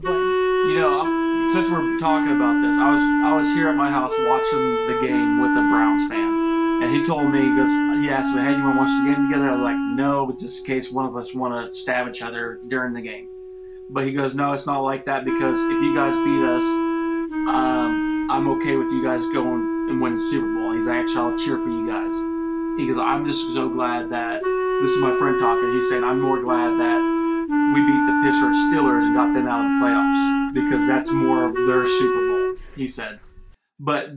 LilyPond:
\new Staff \with { instrumentName = "clarinet" } { \time 4/4 \tempo 4 = 59 fis'4 e'4 d'2 | a'4 d'4 e'4 d'4 | cis'2 fis'2~ | fis'2. e'4~ |
e'4 dis'4 e'2~ | e'1 | fis'2 e'4 d'4~ | d'4 cis'4 d'8 e'8 fis'4 | }